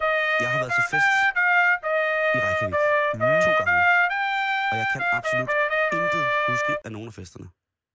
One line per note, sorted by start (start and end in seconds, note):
0.00 0.68 D#5
0.68 0.91 F5
0.91 1.34 G5
1.34 1.80 F5
1.83 2.71 D#5
2.71 3.17 D5
3.20 3.65 D#5
3.65 4.09 F5
4.09 4.99 G5
4.99 5.21 F5
5.23 5.46 D#5
5.47 5.69 D5
5.69 5.90 D#5
5.90 6.81 D5